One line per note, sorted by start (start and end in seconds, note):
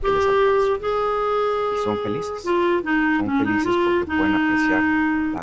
0.02 0.80 G4
0.80 2.42 G#4
2.44 2.83 F4
2.83 3.23 D#4
3.24 3.43 C#4
3.43 3.64 D#4
3.64 4.04 F4
4.07 5.38 D#4